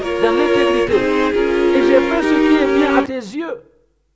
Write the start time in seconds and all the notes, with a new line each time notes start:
0.00 A#3 F4 A#4 C#5
0.87 C4 D#4 G#4 C5
1.34 C#4 F4 A#4
1.79 G4
1.97 F4
2.18 D#4 G4
2.61 C#4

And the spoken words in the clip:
dans l'intégrité. Et j'ai fait ce qui est bien à tes yeux.